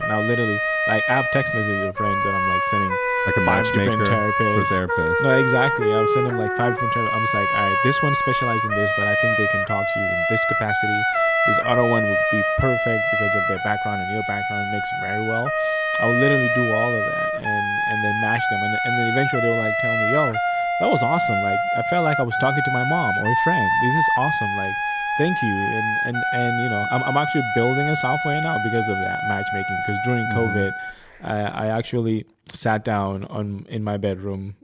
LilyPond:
\new Staff \with { instrumentName = "trumpet" } { \time 4/4 \tempo 4 = 62 dis''2 cis''4 b'4 | cis''4 ais'4 gis'8 fis'8 cis''4~ | cis''4 dis''4 e''4 fis''8 e''8 | dis''4 e''4 fis''2 |
dis''2 gis''4 fis''4 | e''4 f''2 fis''4 | a''4 gis''2 fis''4~ | fis''1 | }